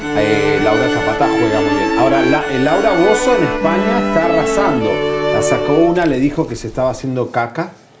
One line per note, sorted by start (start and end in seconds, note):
0.00 0.61 D3
0.00 1.21 D4
0.00 2.99 A4
0.00 1.20 F#5
0.64 1.21 D4
1.21 2.41 C#4
1.21 1.50 E4
1.21 2.11 A5
1.50 1.80 D4
1.80 2.40 E4
2.13 2.41 G5
2.41 4.20 D4
2.41 2.69 D4
2.41 3.60 F#5
2.69 2.98 C#4
2.98 3.28 B3
2.98 4.19 B4
3.33 3.60 A3
3.60 4.20 G3
3.60 4.80 E5
4.20 4.79 A3
4.20 4.80 C#4
4.20 6.00 A4
4.79 5.99 D3
4.79 6.03 F#4
4.79 6.00 D5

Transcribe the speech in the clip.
eh, Laura Zapata juega muy bien. Ahora, la, eh, Laura Bozo en España está arrasando. La sacó una, le dijo que se estaba haciendo caca